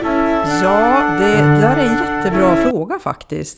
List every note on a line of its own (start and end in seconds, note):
0.00 0.45 C#4
0.00 0.43 E4
0.00 2.71 A4
0.00 0.48 E5
0.44 2.28 D4
0.44 1.32 D4
0.44 2.31 F#5
1.33 1.85 D3
1.85 2.28 D4
2.31 2.71 C#4
2.31 2.71 E4
2.31 2.71 E5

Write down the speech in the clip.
Ja, det, det där är en jättebra fråga faktiskt.